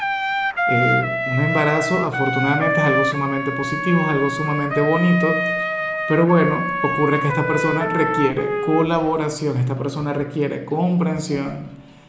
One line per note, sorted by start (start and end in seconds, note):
0.00 0.52 G5
0.56 1.02 F5
1.02 2.06 E5
2.12 2.60 F#5
2.60 3.12 D5
3.13 4.70 C#5
4.70 6.26 D#5
6.27 7.29 C#5
7.29 7.80 B4
7.80 8.32 A4
8.36 8.89 G#4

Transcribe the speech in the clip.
Eh, un embarazo afortunadamente es algo sumamente positivo, es algo sumamente bonito, pero bueno, ocurre que esta persona requiere colaboración, esta persona requiere comprensión